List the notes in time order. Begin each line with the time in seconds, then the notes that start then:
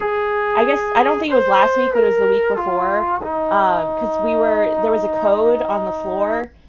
0.00 G#4
1.30 C5
1.93 A#4
2.56 F4
3.22 D#4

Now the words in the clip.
I guess I don't think it was last week, but it was the week before. Because we were there was a code on the floor.